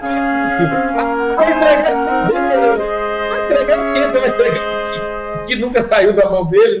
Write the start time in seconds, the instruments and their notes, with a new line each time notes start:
0.00 bassoon C#3, clarinet C#4, oboe G#4, flute F5
0.45 bassoon C#4
0.69 bassoon C4
0.92 bassoon A#3, oboe A#4
1.16 flute F#5
1.38 bassoon G#3, clarinet D#4, oboe C5, flute G#5
1.83 bassoon A#3, clarinet C#4, oboe A#4, flute F#5
2.07 bassoon C4, clarinet D#4
2.28 bassoon C#4, clarinet F4, oboe G#4, flute F5
2.52 clarinet G4, oboe A#4
2.75 bassoon G#3, clarinet G#4, oboe C5, flute D#5
3.69 bassoon C#4, oboe C#5, flute E5
4.12 bassoon G#3, oboe C5, flute D#5